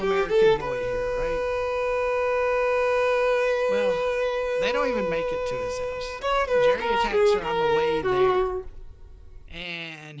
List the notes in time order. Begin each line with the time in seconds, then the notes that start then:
0.00 G4
0.29 A4
0.60 B4
6.21 C#5
6.48 B4
6.80 A#4
7.11 G#4
7.43 A#4
8.02 F#4